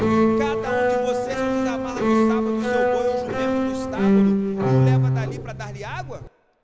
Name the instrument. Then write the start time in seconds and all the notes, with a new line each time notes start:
double bass
0.00 A3
0.65 B3
1.31 C4
1.99 A3
2.62 B3
3.31 C4
3.95 G3
4.61 C3